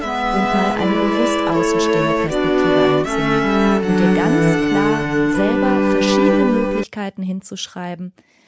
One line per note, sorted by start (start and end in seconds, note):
0.00 1.53 G#3
0.00 0.77 B3
0.00 1.53 B4
0.00 0.76 E5
0.77 2.29 E4
0.77 1.53 D5
1.53 2.29 A3
1.53 2.29 A4
1.53 2.28 C#5
2.29 3.05 B3
2.29 3.04 D4
2.29 3.05 F#4
2.29 3.04 D5
3.04 3.43 A3
3.04 3.80 C#4
3.04 5.37 A4
3.04 3.80 E5
3.43 3.81 G3
3.81 4.19 F#3
3.81 6.84 D4
3.81 5.33 F#5
4.22 4.59 E3
4.59 5.35 D3
5.33 6.84 G3
5.33 6.84 G4
5.33 6.84 B4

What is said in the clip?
und mal eine bewusst außenstehende Perspektive einzunehmen und dir ganz klar selber verschiedene Möglichkeiten hinzuschreiben,